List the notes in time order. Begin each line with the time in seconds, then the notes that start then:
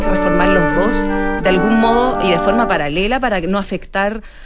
0.00 F#3 D4 A4 D5
0.37 D3
0.71 G3 A#4
1.07 G4
1.40 D3 C4 F#4 A4
1.77 A#3 G4
2.12 G2 D4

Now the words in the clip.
que reformar los dos de algún modo y de forma paralela para no afectar